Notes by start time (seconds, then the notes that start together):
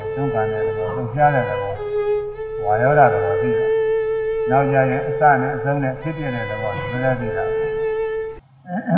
0.00 A4
1.18 B4
1.75 G#4
2.34 A4
6.01 B4
7.19 A4